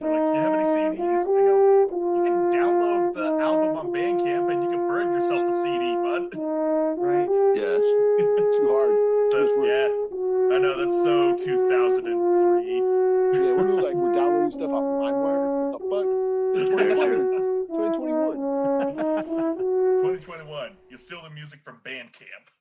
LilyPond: \new Staff \with { instrumentName = "horn" } { \time 4/4 \tempo 4 = 95 dis'4. f'8 g'4 f'4~ | f'4 dis'4 f'2~ | f'2 dis'4 f'8 g'8 | gis'1 |
fis'4 f'4 fis'4 f'4 | fis'2 f'4 cis'4~ | cis'4 fis'2. | e'8 dis'8 cis'4 dis'8 e'8 fis'4 | }